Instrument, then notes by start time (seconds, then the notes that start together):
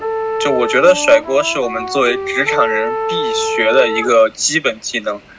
trombone
0.00 A4
0.82 D4
1.23 E4
1.61 F#4
2.05 G4
2.45 A4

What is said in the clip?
就我觉得甩锅是我们作为职场人必学的一个基本技能，